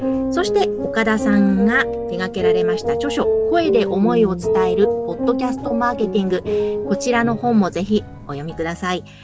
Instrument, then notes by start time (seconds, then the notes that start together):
tuba
0.00 C4
0.40 G#3
0.77 C#4
1.18 C4
1.56 A#3
2.40 A3
2.83 A#3
3.21 A3
3.63 G3
4.01 F3
4.42 A3
4.81 A#3
5.18 C4
5.62 C#4
6.00 F#3
6.44 G#3
6.84 C#4
7.23 C#3